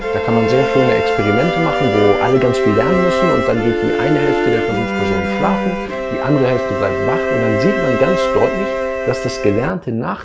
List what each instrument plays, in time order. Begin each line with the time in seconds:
0.00 cello A3, viola A4, violin C5 F5
1.17 cello B3, viola G4, violin D5
2.34 cello C4, violin C5 E5
3.50 cello D4, viola F4, violin F5
3.56 violin A4
4.68 cello G3, viola G4
4.75 violin B4
5.88 cello C4, violin C5 E5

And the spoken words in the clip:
Da kann man sehr schöne Experimente machen, wo alle ganz viel lernen müssen und dann geht die eine Hälfte der Versuchspersonen schlafen, die andere Hälfte bleibt wach und dann sieht man ganz deutlich, dass das Gelernte nach